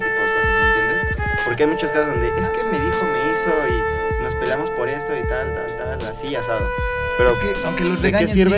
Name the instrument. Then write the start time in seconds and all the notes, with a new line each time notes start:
oboe
0.00 A4
1.17 G#4
1.59 A4
6.32 B4